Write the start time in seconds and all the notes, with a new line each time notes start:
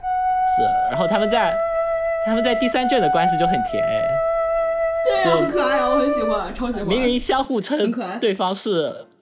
0.00 F#5
0.90 E5
2.76 F#5
3.67 E5
5.50 D5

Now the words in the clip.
是，然后他们在他们在第三卷的关系就很甜哎，对啊，很可爱啊，我很喜欢，超喜欢。明明相互称对方是。